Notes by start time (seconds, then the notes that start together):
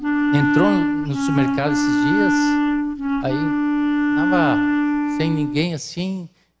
0.00 D4
1.10 C#4
1.62 D4
2.96 C#4
3.26 D4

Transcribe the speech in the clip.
entrou no supermercado esses dias, aí estava sem ninguém assim,